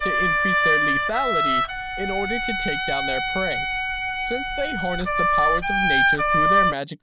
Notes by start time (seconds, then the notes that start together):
0.00 D5
1.12 E5
1.67 F#5
5.05 D5
5.62 G5
6.18 D5